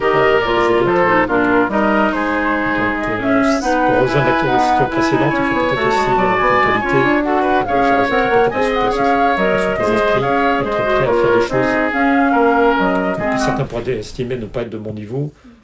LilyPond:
<<
  \new Staff \with { instrumentName = "flute" } { \time 4/4 \tempo 4 = 141 dis''4 d''4 c''4 ais'4 | dis''4 c''2 dis''8 e''8~ | e''8 fis''4 gis''4 fis''4 gis''8~ | gis''4. a''4. gis''4~ |
gis''4 fis''4 f''4 fis''4 | gis''8 fis''8 f''4 dis''2 | f''4 dis''4 cis''4 dis''4 | f''2 dis''2 | }
  \new Staff \with { instrumentName = "oboe" } { \time 4/4 ais'2 a'4 f'4 | ais'4 gis'2.~ | gis'8 b'2.~ b'8~ | b'8 cis''2 d''4. |
cis''4 a'8 b'8 cis''2 | dis''4 cis''2 c''4 | cis''4 c''4 ais'4 gis'4~ | gis'4 ais'2 gis'8 fis'8 | }
  \new Staff \with { instrumentName = "clarinet" } { \time 4/4 g'4 f'4. dis'8 d'4 | dis'2.~ dis'8 cis'8~ | cis'8 dis'4 e'4 b4 e'8~ | e'4. fis'2~ fis'8 |
f'4 fis'4 gis'4 ais'4 | gis'2 ais'4 gis'4~ | gis'4. fis'8 f'4 dis'4 | cis'2. c'4 | }
  \new Staff \with { instrumentName = "bassoon" } { \time 4/4 dis4 ais4 f4 ais,4 | g4 gis2~ gis8 cis'8~ | cis'8 b4 e'4 dis'4 e'8 | dis'8 cis'8 b8 a8 gis8 fis8 b8 gis8 |
cis'8 d'4. cis'4 c'8 ais8 | c'4 cis'4 fis4 gis4 | cis'4 gis4 ais4 c'4 | cis'4 ais4 fis4 gis4 | }
>>